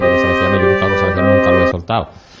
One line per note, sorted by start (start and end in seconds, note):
0.00 0.56 C4
0.00 1.72 G4
0.00 0.84 C5
0.00 0.57 D#5
0.57 1.15 G3
0.57 1.15 D5
0.86 1.15 B4
1.15 1.72 C4
1.15 1.72 C5
1.15 1.72 D#5